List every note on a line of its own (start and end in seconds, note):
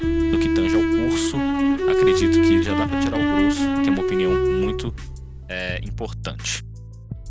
0.00 1.32 E4
1.32 1.76 C#4
1.78 2.20 F#4
2.20 2.64 E4
2.69 2.89 D4
2.89 3.11 C#4
3.13 3.56 D4
3.56 3.97 C#4
3.97 4.85 F#4